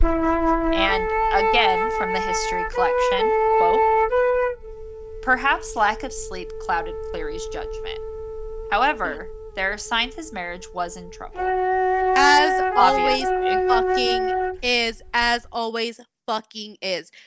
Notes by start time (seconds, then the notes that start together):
0.02 E4
0.88 A4
2.73 B4
3.19 A4
4.09 B4
4.54 A4
11.35 F#4
12.71 G#4
13.19 F#4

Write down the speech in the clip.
And again, from the history collection, quote, perhaps lack of sleep clouded Cleary's judgment. However, hmm. there are signs his marriage was in trouble. As always, fucking is. As always, fucking is.